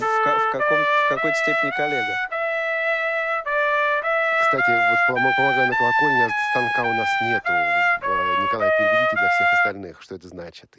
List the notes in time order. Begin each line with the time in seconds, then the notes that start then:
0.00 A4
0.58 D5
1.16 E5
1.71 F#5
2.30 E5
3.45 D5
4.02 E5
4.57 F5
5.15 G5
5.71 A5
6.28 G#5
6.83 G5
7.44 F5
8.01 C#5
8.59 D#5
9.15 F5